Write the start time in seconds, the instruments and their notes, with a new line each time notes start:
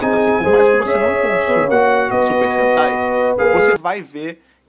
0.00 tuba C4, trombone D#4, horn G#4, trumpet G#5
0.42 tuba G#3, trombone G#4, horn C5
0.82 tuba C#4, horn C#5, trumpet E5
1.47 tuba B3
1.67 tuba A#3, trombone F#4, trumpet F#5
2.10 tuba B3, horn B4, trumpet D#5
3.37 tuba A#3, trombone G#4, trumpet F5
3.56 tuba G#3